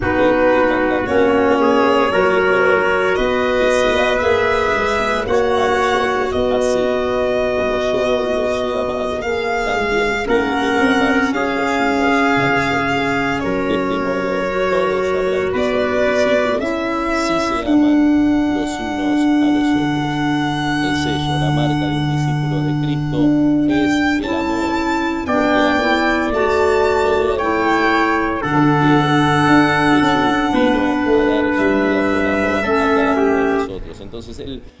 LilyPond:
<<
  \new Staff \with { instrumentName = "violin" } { \time 4/4 \tempo 4 = 57 b'4 cis''2 dis''4 | e''4 fis''4 dis''2~ | dis''8. f''4 fis''4 f''4~ f''16~ | f''8. cis''2 d''4 e''16~ |
e''8. fis''2.~ fis''16~ | fis''2~ fis''8 g''8 a''4 | g''4 a''4 g''4 fis''4~ | fis''2 e''2 | }
  \new Staff \with { instrumentName = "trumpet" } { \time 4/4 fis'4. gis'8 ais'4 b'4~ | b'4 cis''4 b'2~ | b'4.~ b'16 ais'4 gis'4~ gis'16~ | gis'8. ais'2 b'4 a'16~ |
a'1~ | a'1 | d''2 cis''4 a'4~ | a'4 b'2 a'8 g'8 | }
  \new Staff \with { instrumentName = "clarinet" } { \time 4/4 dis'4 cis'4 fis'2 | gis'4 fis'2.~ | fis'8. gis'4 cis'2~ cis'16~ | cis'4.~ cis'16 fis'2 e'16~ |
e'8. d'2.~ d'16~ | d'2. e'4 | d'8 e'8 fis'4 e'4 d'4~ | d'2. cis'4 | }
  \new Staff \with { instrumentName = "tuba" } { \time 4/4 b4 ais4 fis4 b4 | ais8 gis8 ais4 b2~ | b8. ais8 gis8 ais8 c'8 cis'4 cis16~ | cis8. fis2 b4 cis'16~ |
cis'8. d'2 d4~ d16~ | d2 d'4 cis'4 | b4 a2 d4 | d'8 cis'8 b8 a8 g4 a4 | }
>>